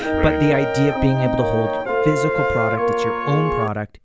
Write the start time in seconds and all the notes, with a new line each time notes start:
0.00 D#4 A#4 D#5 G5
0.48 C#4
0.92 C4 D#4
1.37 A#3 C#5
1.84 A3 F4 C5 F5
2.77 A#3 A#4 C#5
3.24 G#4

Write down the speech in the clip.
Right. But the idea of being able to hold physical product, it's your own product.